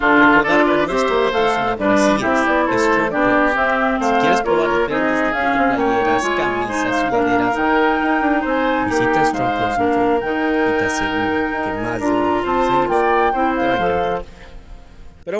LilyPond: <<
  \new Staff \with { instrumentName = "flute" } { \time 4/4 \tempo 4 = 135 a'4 d''4 e''4 f''4 | d''4 e''8 d''8 c''4 d''4 | e''4 f''4 cis''4 dis''4 | f''4 g''4 gis''4. f''8~ |
f''4 g''2 gis''4 | g''4 f''2 g''4~ | g''2~ g''8 gis''8 ais''4 | a''4 g''4. f''4. | }
  \new Staff \with { instrumentName = "oboe" } { \time 4/4 f'4 a'8 b'8 c''2 | b'4 g'4 a'4 g'4~ | g'4 c''4 ais'4 gis'4~ | gis'4 cis''2 c''4 |
ais'2. c''4 | g'4 c''4 ais'2~ | ais'1 | c''4 d''4 c''2 | }
  \new Staff \with { instrumentName = "clarinet" } { \time 4/4 d'4 f'4 g'4 a'4 | d'4 e'2 d'4 | c'2 f'4 dis'4 | cis'4. dis'8 f'4 dis'4 |
d'4 dis'2.~ | dis'2 d'4 dis'4~ | dis'2. f'4~ | f'2 e'4 a'4 | }
  \new Staff \with { instrumentName = "bassoon" } { \time 4/4 d4 d'4 c'8 ais8 a4 | g4 c'8 b8 a4 b4 | c'4 a4 ais4 c'4 | cis'8 c'8 ais4 gis2 |
ais4 dis4 dis'8 d'8 c'4 | ais4 gis4 ais4 dis4~ | dis2 dis'4 d'4 | c'4 ais4 c'4 f4 | }
>>